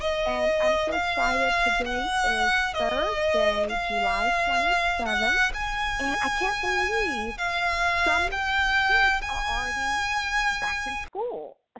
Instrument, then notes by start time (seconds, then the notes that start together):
violin
0.00 D#5
0.91 F5
1.85 F#5
2.74 D#5
3.69 F5
5.05 F#5
5.53 G#5
7.37 F5
8.31 G5
9.21 G#5